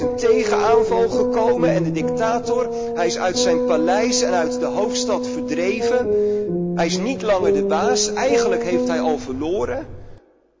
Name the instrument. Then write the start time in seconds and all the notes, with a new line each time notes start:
tuba
0.00 B3
0.21 A3
0.42 G#3
0.67 A3
0.87 F#3
1.11 B3
1.56 E3
1.99 B3
2.43 A#3
3.33 B3
5.79 A#3
6.02 G#3
6.46 F3
6.91 F#3
7.40 G3
7.80 G#3
8.28 A#3
8.70 B3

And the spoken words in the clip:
een tegenaanval gekomen en de dictator, hij is uit zijn paleis en uit de hoofdstad verdreven. Hij is niet langer de baas, eigenlijk heeft hij al verloren,